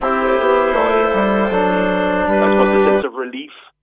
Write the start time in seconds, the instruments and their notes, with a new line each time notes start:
0.00 bassoon C4, trombone E4, viola G4, clarinet C5
0.40 bassoon B3
0.73 bassoon A3, viola A4
1.13 bassoon G3
1.50 bassoon F#3, trombone D4
2.26 bassoon G3, viola G4, clarinet B4